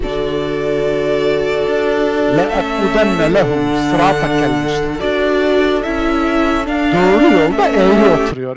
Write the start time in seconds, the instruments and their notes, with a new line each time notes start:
0.00 cello D3, viola F#4, violin A4 D5
1.66 cello D4
2.49 cello A3, viola C#4, violin E5
3.33 cello D3, viola D4, violin F#5
4.99 cello D4, viola F#4, violin D5
5.82 cello C#4, viola E4, violin E5
6.64 viola D4, cello D4, violin F5
7.47 cello A3, viola C#4, violin E5
7.93 violin G4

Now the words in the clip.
musunuz? لَاَقْعُدَنَّ لَهُمْ صِرَاطَكَ الْمُسْتَقِيمِ Doğru yolda eğri oturuyor